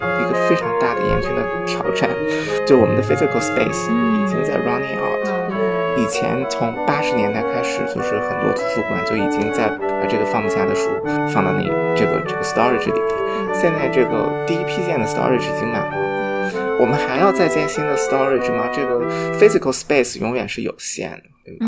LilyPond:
<<
  \new Staff \with { instrumentName = "trumpet" } { \time 4/4 \tempo 4 = 98 f''8 dis''8 cis''2 dis''4~ | dis''4 f''4 cis''4 dis''4~ | dis''4 cis''4 fis''2~ | fis''4 d''4 e''4 fis''4 |
e''2 fis''4 e''4 | d''4 cis''4 d''8 e''8 fis''4~ | fis''4 d''4 g''4 fis''4 | e''4 fis''4 dis''4 e''4 | }
  \new Staff \with { instrumentName = "horn" } { \time 4/4 cis''8 c''8 ais'8 c''8 cis''2 | c''4 cis''2. | c''4 cis''2 b'4 | cis''4 b'4. a'4. |
b'4 a'2 gis'4 | a'8 b'8 a'2.~ | a'2 b'4 a'4 | g'4 c''4 b'2 | }
  \new Staff \with { instrumentName = "trombone" } { \time 4/4 gis'4 f'4 gis'4 ais'4 | gis'1~ | gis'8 fis'8 e'4 fis'8 e'8 d'4 | cis'4 fis'4 e'4 d'8 cis'8 |
d'4 cis'4 d'8 cis'8 b4 | fis'4 e'4 d'2~ | d'2. c'8 d'8 | e'4 a'8 g'8 fis'4 g'4 | }
  \new Staff \with { instrumentName = "tuba" } { \time 4/4 f4 ais8 gis8 fis8 f8 fis8 dis8 | gis8 gis,8 cis8 dis8 f8 fis8 gis4~ | gis4 a4 ais4 b4 | ais4 b4 cis'4 d'4 |
g4 a4 d4 e4 | fis8 gis8 a8 g8 fis8 e8 d4~ | d4 fis4 g4 a8 b8 | c'8 b8 a4 b4 e4 | }
>>